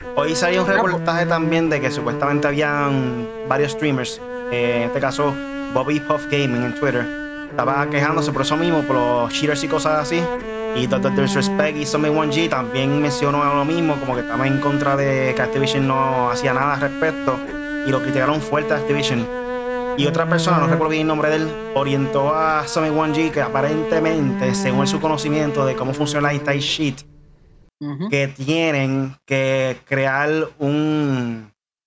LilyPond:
\new Staff \with { instrumentName = "cello" } { \time 4/4 \tempo 4 = 72 b4 e4 d4 a4~ | a4 b4 cis'4 d'4~ | d'4 d4 d'4 cis'4 | b8 a8 g4 a4 b4 |
cis'4 d'4 a4 b4 | cis'4 d'4 a4 b4 | e4 a2 ais4 | a4 g4 a4 d4 | }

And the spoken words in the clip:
Hoy salió un pues. reportaje también de que supuestamente habían varios streamers, eh, en este caso Bobby Puff Gaming en Twitter, estaba quejándose por eso mismo, por los cheaters y cosas así. Y Dr. Disrespect y Zombie 1G también mencionó lo mismo, como que estaba en contra de que Activision no hacía nada al respecto. Y lo criticaron fuerte a Activision. Y otra persona, no recuerdo bien el nombre de él, orientó a Zombie 1G que aparentemente, según su conocimiento de cómo funciona la Inside Sheet, que tienen que crear un